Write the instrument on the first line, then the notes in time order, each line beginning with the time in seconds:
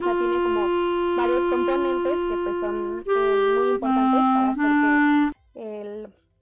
clarinet
0.00 F4
3.06 G4
3.79 C4
4.55 D4